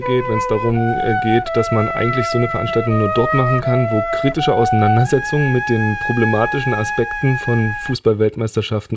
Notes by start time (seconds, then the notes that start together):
0.00 B4
0.73 F#5
1.45 E5
2.88 D#5
3.61 E5
4.36 F#5
5.04 G#5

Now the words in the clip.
geht, wenn es darum äh, geht, dass man eigentlich so eine Veranstaltung nur dort machen kann, wo kritische Auseinandersetzungen mit den problematischen Aspekten von Fußball-Weltmeisterschaften,